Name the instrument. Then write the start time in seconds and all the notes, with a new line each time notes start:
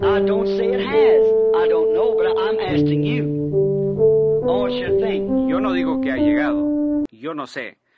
tuba
0.00 G3
0.91 A3
2.68 D3
3.51 G3
3.97 A3
4.42 B3
4.86 G3
5.27 C4
6.16 D4